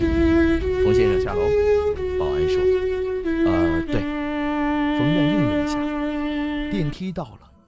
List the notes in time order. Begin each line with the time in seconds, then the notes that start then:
0.00 E4
0.61 F#4
1.29 G#4
1.96 F#4
3.24 E4
3.87 D4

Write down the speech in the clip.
冯先生下楼，保安说：“呃，对。”冯亮应了一下。电梯到了，